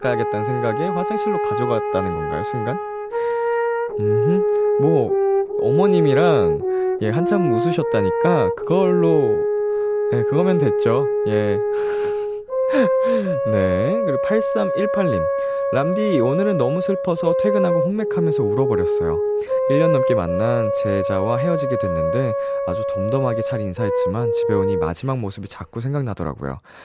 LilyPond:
\new Staff \with { instrumentName = "horn" } { \time 4/4 \tempo 4 = 77 gis'1 | ais'4 gis'4. g'8 gis'4~ | gis'8 fis'8 f'4 ais'4 gis'4~ | gis'1 |
c''4 cis''2.~ | cis''2 c''4 gis'4~ | gis'4 c''4 cis''2~ | cis''2~ cis''8 b'8 ais'4 | }